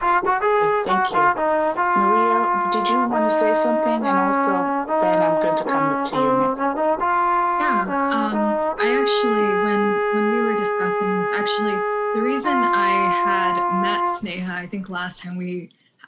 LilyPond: \new Staff \with { instrumentName = "trombone" } { \time 4/4 \tempo 4 = 135 f'8 fis'8 gis'4 fis'8 f'8 dis'4 | f'2. dis'4~ | dis'4 cis'2 dis'4~ | dis'8. cis'4 c'4 cis'8 dis'8 f'16~ |
f'4.~ f'16 cis'4 dis'4 gis'16~ | gis'1~ | gis'1 | f'1 | }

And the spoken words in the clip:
Okay, thank you. Maria, did you want to say something? And also, Ben, I'm going to come to you next. Yeah, um, I actually, when when we were discussing this, actually, the reason I had met Sneha, I think last time we,